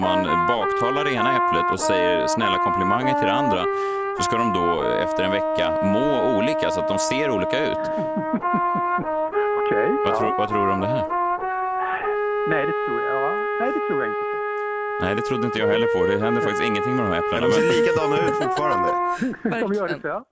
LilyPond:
\new Staff \with { instrumentName = "trombone" } { \time 4/4 \tempo 4 = 100 dis'8 f'8 g'4 f'4 dis'4 | f'4 d'4 g'4 f'4 | dis'1~ | dis'2 f'4 dis'8 gis'8~ |
gis'4 fis'8 f'8 dis'8 f'8 fis'4 | gis'1~ | gis'2 ais'4 gis'4~ | gis'4 ais'4 gis'8. fis'16 f'4 | }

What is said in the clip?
man baktalar det ena äpplet och säger snälla komplimanger till det andra så ska de då efter en vecka må olika så att de ser olika ut. Okej. Vad, ja. tror- vad tror du om det här? Nej, det tror jag. Ja. Nej, det tror jag inte på. Nej, det trodde inte jag heller på. Det händer faktiskt ingenting med de här Men äpplena. de ser Men... likadana ut fortfarande. De gör det ja.